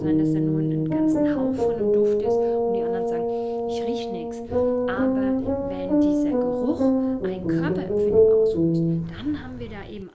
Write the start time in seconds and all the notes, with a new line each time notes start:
0.00 D#3
0.90 D#4
1.14 D4
1.34 C4
1.58 A#3
1.78 G#3
2.23 A#3
4.51 B3
4.97 C4
5.45 C#4
5.89 D4
6.31 B3
6.78 C4
7.20 F#3
7.44 E3
7.68 F#3
7.88 G#3
8.12 A3
8.54 E3